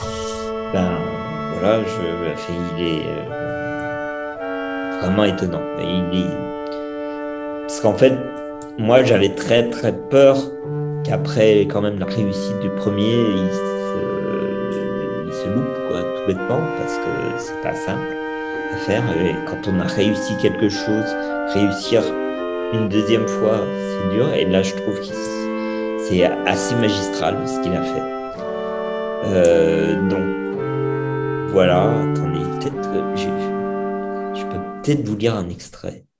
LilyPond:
<<
  \new Staff \with { instrumentName = "clarinet" } { \time 4/4 \tempo 4 = 55 e''2. fis''4 | g''4 fis''2.~ | fis''2. d''4~ | d''2 dis''4 f''4 |
g''2 gis''4 g''8 f''8 | dis''4 d''2 c''4 | d''4 e''4 d''4 c''8 ais'8 | a'2 g'2 | }
  \new Staff \with { instrumentName = "horn" } { \time 4/4 cis''2. d''4 | e''4 d''2. | a'2. b'4~ | b'2 c''4 ais'4~ |
ais'2 c''4 d''4 | g'8 a'8 b'2 a'4 | g'2 a'4 g'4~ | g'4 fis'4 d'2 | }
  \new Staff \with { instrumentName = "clarinet" } { \time 4/4 a'1 | ais'4 a'2. | d'1 | g'2. f'4 |
dis'2. d'4 | dis'8 f'8 g'2 e'4 | d'4 c'4 a4 d'4 | dis'4 d'8 c'8 ais2 | }
  \new Staff \with { instrumentName = "double bass" } { \time 4/4 a2. d'4 | cis'4 d'2.~ | d'4.~ d'16 d4~ d16 g4~ | g2 c'4 d'4 |
dis'4 d'4 c'4 b4 | c'4 g2 a4 | b4 c'4 fis4 g4 | c4 d4 g2 | }
>>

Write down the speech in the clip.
ben voilà, je, il est euh, vraiment étonnant. Il. Parce qu'en fait, moi, j'avais très, très peur qu'après quand même la réussite du premier, il se, loupe, quoi, tout bêtement, parce que c'est pas simple à faire. Et quand on a réussi quelque chose, réussir une deuxième fois, c'est dur. Et là, je trouve qu'il C'est assez magistral ce qu'il a fait. Euh, donc, voilà. Attendez, peut-être que je peux peut-être vous lire un extrait.